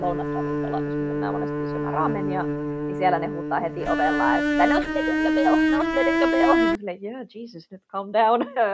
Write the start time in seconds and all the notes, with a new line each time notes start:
0.00 D3
3.86 D4
4.85 D#4
5.81 E4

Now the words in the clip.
lounasravintola, missä me mennään monesti syömään raamenia, niin siellä ne huutaa heti ovella, että no splitting the bill, no splitting the bill. Ja mä silleen, yeah, Jesus, nyt calm down.